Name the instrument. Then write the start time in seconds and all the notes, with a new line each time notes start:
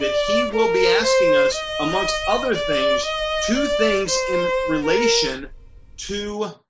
violin
0.00 D5
0.52 A#4
1.01 C5
1.51 D#5
2.54 D5
3.03 D#5
3.54 D5
4.06 C5
4.82 A#4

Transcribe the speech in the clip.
that he will be asking us, amongst other things, two things in relation to